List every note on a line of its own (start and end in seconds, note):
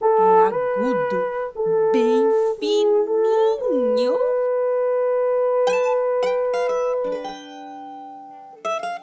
0.01 0.50 A4
0.50 1.53 B4
1.55 2.58 A4
2.58 3.07 G#4
3.07 3.58 A4
3.60 7.32 B4